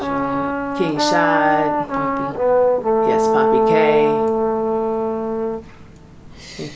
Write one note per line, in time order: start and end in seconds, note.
0.00 0.94 C#4
0.96 1.87 D4
1.87 2.34 C#4
2.35 2.81 B3
2.81 5.62 A3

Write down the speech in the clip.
Shot, King Shad, Poppy. yes, Poppy K. think